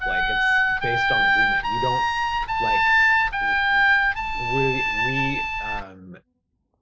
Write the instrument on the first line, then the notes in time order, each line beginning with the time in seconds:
oboe
0.00 F#5
0.81 G5
1.63 A#5
2.47 A5
3.31 G5
4.15 A5